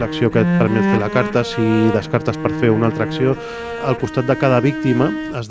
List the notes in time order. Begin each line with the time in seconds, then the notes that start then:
0.00 D#3
0.33 F3
0.67 G3
1.01 G#3
1.33 A#3
2.00 D#3
3.33 A#3
4.00 D#4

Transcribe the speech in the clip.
l'acció que et permet fer la carta, si descartes per fer una altra acció. Al costat de cada víctima has